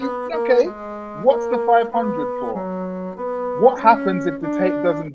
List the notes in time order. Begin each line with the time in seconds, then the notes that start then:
0.00 B3
0.31 A#3
0.63 G#3
1.27 A#3
1.91 B3
2.53 F#3
3.16 B3
3.76 C#4
4.41 D4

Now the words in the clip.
you okay? What's the five hundred for? What happens if the tape doesn't